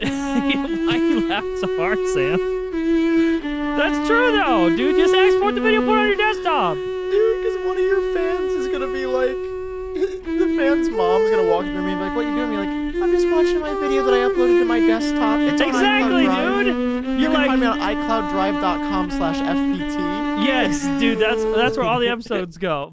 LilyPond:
\new Staff \with { instrumentName = "viola" } { \time 4/4 \tempo 4 = 88 cis'4 e'4 fis'2 | e'4 d'4. e'8 fis'4 | b4 fis'2.~ | fis'2. e'4 |
a'4 d'2 f'4 | g'4 f'8 e'8 d'4 c'4 | b4 c'4 d'2 | cis'4 d'4. cis'8 a4 | }